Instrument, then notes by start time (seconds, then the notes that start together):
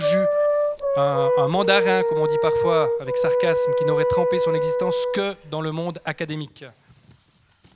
horn
0.00 D5
0.79 C#5
1.13 B4
1.54 A#4
3.04 B4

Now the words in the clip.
jus un, mandarin, comme on dit parfois avec sarcasme, qui n'aurait trempé son existence que dans le monde académique.